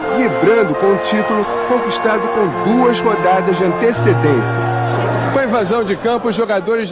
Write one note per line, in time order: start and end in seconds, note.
0.00 1.43 A3
0.00 0.73 C4
0.00 1.44 C5
0.00 0.72 F5
0.72 3.94 F4
0.72 1.42 D#5
1.42 2.51 A#3
1.42 2.51 A#4
1.42 2.49 C#5
2.51 3.94 F3
2.51 3.92 A4
2.51 3.92 C5
3.92 5.37 A#2
3.92 5.39 C#4
3.92 5.35 F4
3.92 5.35 A#4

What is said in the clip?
vibrando com o título conquistado com duas rodadas de antecedência. Com a invasão de campo, os jogadores